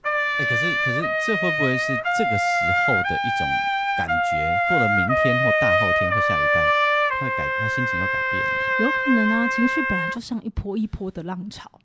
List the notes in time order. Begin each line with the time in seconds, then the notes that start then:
0.04 D5
1.01 D#5
2.04 F5
3.04 G5
4.07 F5
5.08 D#5
6.10 D5
7.10 C5